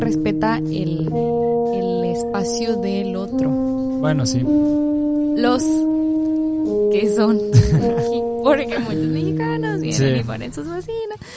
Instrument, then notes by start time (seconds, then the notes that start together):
tuba
0.00 D#3
1.11 A#3
3.31 C4
4.44 D4
5.57 D#4
6.65 G#3
7.79 A#3
8.87 D#3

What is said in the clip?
respeta el, el espacio del otro. Bueno, sí. Los que son aquí, porque muchos mexicanos vienen Sí. y ponen sus bocinas.